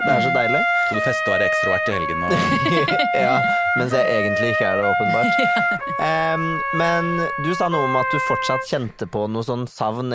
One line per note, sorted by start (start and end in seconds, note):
0.00 0.93 F5
0.93 1.90 D#5
1.90 2.87 C#5
2.89 3.85 F5
3.90 4.82 D#5
4.82 5.79 F5
5.79 7.71 C#5
7.71 8.67 C5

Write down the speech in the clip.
Det er så deilig. Så du fester å være ekstrovert i helgen og ja, mens jeg egentlig ikke er det, åpenbart. Em, men du sa noe om at du fortsatt kjente på noe sånn savn